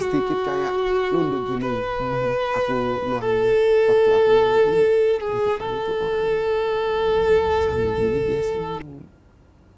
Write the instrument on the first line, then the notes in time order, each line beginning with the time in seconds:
violin
0.00 F#4
1.61 B4
3.20 A4
5.20 G#4
5.60 A4